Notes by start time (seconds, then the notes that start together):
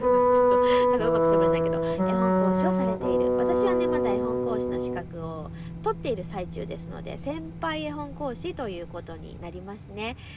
0.00 B3
0.99 E3
1.97 F#3
2.99 B2
4.99 E3